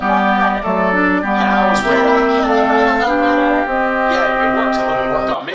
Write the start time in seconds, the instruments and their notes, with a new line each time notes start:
0.00 bassoon G3, clarinet B3, oboe G4, flute D5
0.62 bassoon F#3, clarinet A3, oboe A4
0.92 clarinet D4
1.21 bassoon G3, clarinet B3, oboe G4
1.82 bassoon A#3, clarinet C4, flute E5
2.43 bassoon A3, oboe A4, flute F5
3.03 bassoon B3, clarinet D4, oboe G4
3.66 bassoon C4, clarinet C4, flute D#5
4.75 bassoon C3